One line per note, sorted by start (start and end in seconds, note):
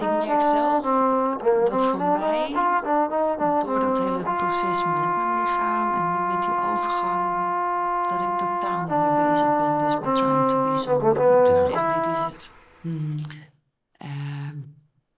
0.00 0.27 D#4
0.27 0.82 D4
0.82 1.39 C4
1.42 1.70 A#3
1.70 1.98 C4
1.98 2.20 D4
2.20 2.49 D#4
2.55 2.83 F4
2.84 3.10 D4
3.10 3.38 D#4
3.38 3.66 D4
3.66 4.22 C4
4.26 8.88 F4
8.88 10.01 D4
10.04 10.85 C4
10.85 10.99 B3
11.01 11.15 A3
11.16 11.72 B3
11.74 12.31 E4